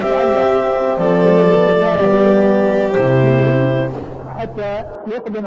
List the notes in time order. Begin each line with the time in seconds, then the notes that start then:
0.00 C4 G4 E5
0.97 F3 A4 D5
1.50 B3
1.72 A3
1.97 G3 B3 G4
2.91 E4 C5
2.97 C3